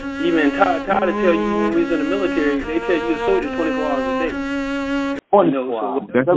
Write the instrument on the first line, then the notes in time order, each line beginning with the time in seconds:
cello
0.00 C#4
0.90 G#3
1.73 C#4
2.62 A#3
3.43 C4
4.30 C#4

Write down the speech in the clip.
even Todd Todd will tell you even when we was in the military, they tell you a soldier twenty four hours a day. You know, so whatever, That's right.